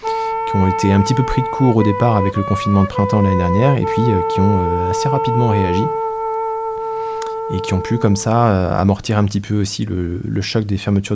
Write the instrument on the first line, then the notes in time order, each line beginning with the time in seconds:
saxophone
0.02 A4
1.76 B4
2.32 C#5
2.92 B4
3.77 A4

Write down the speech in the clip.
qui ont été un petit peu pris de court au départ avec le confinement de printemps l'année dernière, et puis qui ont assez rapidement réagi, et qui ont pu comme ça amortir un petit peu aussi le choc des fermetures